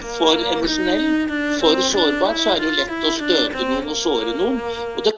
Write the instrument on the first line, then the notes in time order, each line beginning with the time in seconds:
cello
0.00 A#3
0.66 D#4
1.28 D4
1.60 C4
1.94 D4
2.25 E4
2.58 F4
2.88 E4
3.19 D4
3.53 C4
3.82 A#3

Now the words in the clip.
for emosjonell, for sårbar, så er det jo lett å støte noen og såre noen. Og det